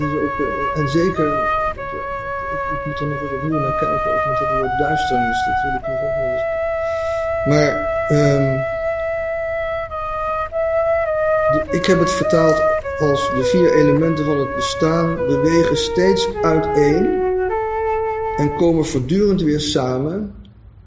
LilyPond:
\new Staff \with { instrumentName = "flute" } { \time 4/4 \tempo 4 = 103 cis''2 dis''4 cis''4~ | cis''2 dis''2 | fis''2 e''2~ | e''1~ |
e''4 dis''4 e''4 dis''4 | cis''4 dis''4 cis''4 b'4 | cis''2 b'4 ais'4 | gis'4 fis'4 a'2 | }